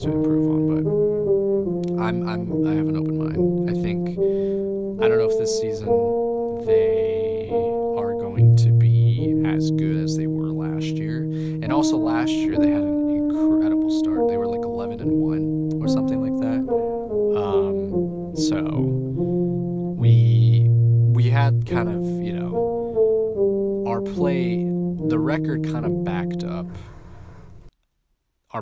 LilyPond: \new Staff \with { instrumentName = "tuba" } { \time 4/4 \tempo 4 = 72 dis4 gis8 g8 f4 dis4 | f4 g4 a4 ais4 | a4 ais4 ais,4 dis4~ | dis2 dis'4 d'4 |
dis'4 ais4 dis4 c'4 | ais8 gis8 g8 f8 dis8 c8 f4 | ais,2 f4 ais8 a8 | g4 f4 dis4 f4 | }